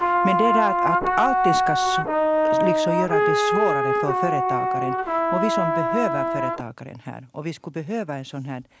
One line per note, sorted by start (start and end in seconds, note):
0.00 1.02 F4
1.04 2.05 F#4
2.06 3.08 D#4
3.09 4.07 G#4
4.07 5.06 F#4
5.06 6.59 E4